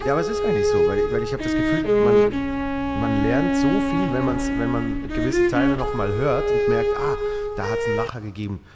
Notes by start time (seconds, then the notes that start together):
0.00 G#4
1.39 D#4
1.85 G#3
2.31 C#4
5.09 D#4
5.31 F4
5.53 C#4
5.79 G#4
7.62 A#4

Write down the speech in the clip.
ja, aber es ist eigentlich so, weil, weil ich habe das Gefühl, man, man lernt so viel, wenn, man's, wenn man gewisse Teile noch mal hört und merkt, ah, da hat es einen Lacher gegeben,